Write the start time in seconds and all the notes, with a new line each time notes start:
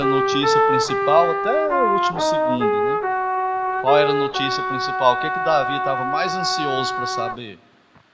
0.01 G4
0.42 A4
0.88 G4
1.70 F4
2.17 D#4
2.59 G#4
3.02 F#4
3.86 G#4
4.33 F#4